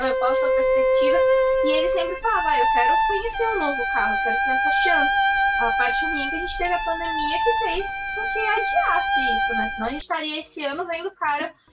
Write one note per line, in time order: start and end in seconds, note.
0.00 2.22 C5
2.22 3.33 A5
3.33 6.64 G5
6.64 7.75 A5
7.78 10.00 G5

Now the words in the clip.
Qual a sua perspectiva? E ele sempre falava, ah, eu quero conhecer um novo carro, quero ter essa chance. A parte ruim é que a gente teve a pandemia que fez com que adiasse isso, né? Senão a gente estaria esse ano vendo o cara